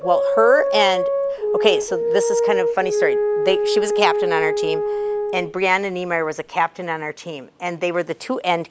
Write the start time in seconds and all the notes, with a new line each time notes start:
0.00 C#5
1.38 G#4
1.88 A#4
2.78 G#4